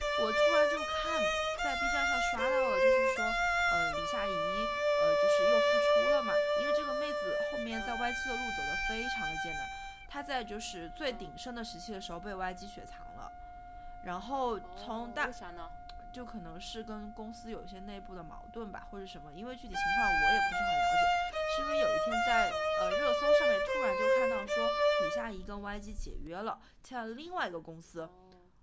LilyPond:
\new Staff \with { instrumentName = "violin" } { \time 4/4 \tempo 4 = 76 d''4 dis''4 f''4 c''4 | f''4 d''2.~ | d''4.~ d''16 g''2~ g''16~ | g''8. f''2.~ f''16~ |
f''1~ | f''1~ | f''4 g''4 f''4 dis''4 | f''8 dis''8 d''4 c''4 d''4 | }